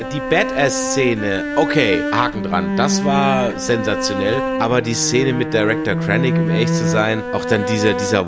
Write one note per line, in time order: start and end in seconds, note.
0.00 1.17 C4
1.17 2.33 D4
2.33 3.50 G3
3.51 4.69 C4
4.70 5.87 D#3
5.87 7.05 E3
7.05 8.22 B3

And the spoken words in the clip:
Die Badass-Szene, okay, Haken dran, das war sensationell, aber die Szene mit Director Krennic, um ehrlich zu sein, auch dann dieser, dieser